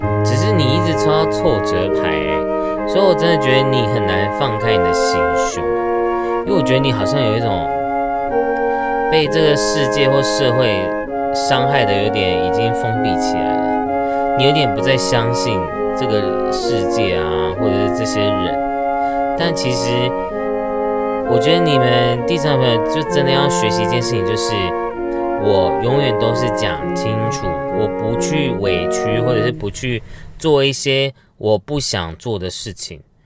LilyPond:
<<
  \new Staff \with { instrumentName = "flute" } { \time 4/4 \tempo 4 = 65 c''4. cis''8 dis''4 c''4~ | c''4 f''4 cis''4 dis''4 | f''4 g''4 gis''2 | f''4 fis''2 f''4 |
dis''2 cis''4 dis''4 | f''4 dis''2 f''4 | cis''4 c''4 cis''4 ais'4 | c''4 cis''4 ais'4 dis''4 | }
  \new Staff \with { instrumentName = "flute" } { \time 4/4 gis'2 ais'4 gis'4~ | gis'4 c''4 ais'4. gis'8~ | gis'4 ais'4 c''2 | gis'4 ais'4 gis'2 |
ais'4 gis'8 fis'8 f'8 ais'8 gis'4~ | gis'4 ais'4 gis'4 c''4 | ais'4 a'4 ais'4 f'8 g'8 | gis'2. fis'4 | }
  \new Staff \with { instrumentName = "horn" } { \time 4/4 dis'1~ | dis'4 c'4 f'4 dis'4 | cis'2 dis'2 | cis'2 dis'4 cis'4~ |
cis'4 c'4 cis'8 fis'8 f'8 dis'8 | cis'2 c'2 | cis'8 dis'8 f'2 cis'4 | dis'4 cis'2 ais4 | }
  \new Staff \with { instrumentName = "tuba" } { \time 4/4 gis,4 gis4 g4 gis4~ | gis4 a4 ais4 c'4 | cis'4 ais4 gis2 | cis'8 b8 ais4 c'4 cis'4 |
fis4 gis4 ais4 c'4 | cis'4 fis4 gis4 a4 | ais4 f4 ais2 | gis8 fis8 f8 cis8 fis8 f8 fis8 dis8 | }
>>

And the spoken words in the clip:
只是你一直抽到挫折牌，所以我真的觉得你很难放开你的心胸。因为我觉得你好像有一种被这个世界或社会伤害的有点已经封闭起来了，你有点不再相信这个世界啊，或者是这些人。但其实，我觉得你们第三朋友就真的要学习一件事情，就是我永远都是讲清楚，我不去委屈，或者是不去做一些我不想做的事情。